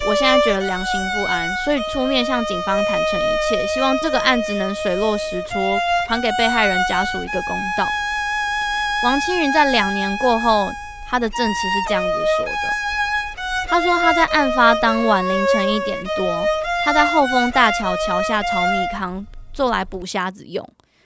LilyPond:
\new Staff \with { instrumentName = "violin" } { \time 4/4 \tempo 4 = 101 d''4 fis''2 dis''4~ | dis''1~ | dis''4~ dis''16 f''4 fis''4.~ fis''16~ | fis''16 gis''2.~ gis''8.~ |
gis''2. ais''4 | dis''4 gis''4. fis''8 f''4 | dis''4 cis''2 dis''4 | f''4 fis''8 f''8 dis''4 f''4 | }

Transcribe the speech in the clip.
我现在觉得良心不安，所以出面向警方坦诚一切，希望这个案子能水落石出。还给被害人家属一个公道。王青云在两年过后，他的证词是这样子说的：他说他在案发当晚凌晨一点多，他在后丰大桥桥下炒米糠，做来补虾子用。